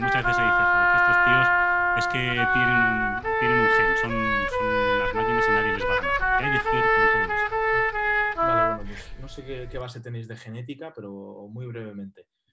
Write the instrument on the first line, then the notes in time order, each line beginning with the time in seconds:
oboe
0.00 G4
0.22 F4
2.35 F#4
3.23 A4
4.09 C#5
4.51 B4
5.14 A4
5.79 B4
6.02 C#5
6.19 F#4
6.42 G#4
6.64 A4
7.28 G#4
7.51 A4
7.93 G#4
8.35 E4